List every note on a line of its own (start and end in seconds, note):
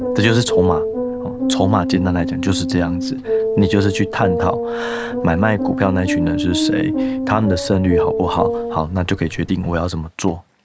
0.00 0.47 B3
0.47 0.93 A3
0.94 1.39 B3
1.39 3.25 C4
3.25 4.18 A3
4.18 5.10 A#3
5.10 5.57 B3
5.58 6.04 C4
6.04 6.50 D4
6.50 6.93 D#4
6.93 7.40 C4
7.43 7.88 C#4
7.88 8.35 A3
8.37 8.83 A#3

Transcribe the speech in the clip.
这就是筹码哦，筹码简单来讲就是这样子。你就是去探讨买卖股票那群人是谁，他们的胜率好不好？好，那就可以决定我要怎么做，